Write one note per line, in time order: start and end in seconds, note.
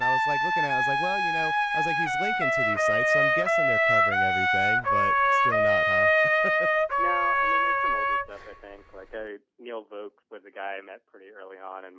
0.00 0.69 A5
0.69 2.06 G#5
2.06 2.41 F#5
2.41 2.75 E5
2.76 3.45 D#5
3.45 4.11 E5
4.11 4.80 F#5
4.84 5.50 C#5
5.50 6.88 D#5
6.90 8.28 C#5